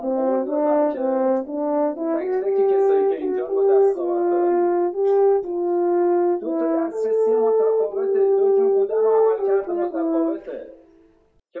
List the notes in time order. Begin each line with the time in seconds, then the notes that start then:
0.00 C4
0.46 D4
0.95 C4
1.46 D4
1.96 E4
2.20 F#4
2.43 G4
3.20 F#4
3.47 G4
3.95 F4
4.93 G4
5.43 F4
6.41 E4
6.91 A4
7.91 G4
8.88 A4
9.38 G4
9.66 F4
9.90 E4